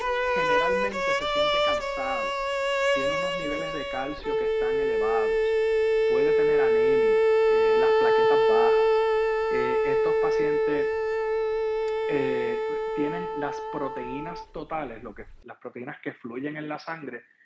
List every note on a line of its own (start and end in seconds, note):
0.00 0.90 B4
0.92 1.21 C#5
1.21 1.79 D5
1.79 4.19 C#5
4.23 14.43 A4